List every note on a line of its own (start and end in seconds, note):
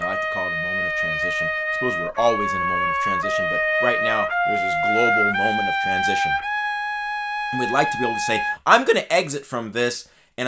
0.00 2.12 D#5
2.15 3.22 C#5
3.22 4.29 D#5
4.30 5.33 F5
5.33 6.40 G5
6.41 8.56 G#5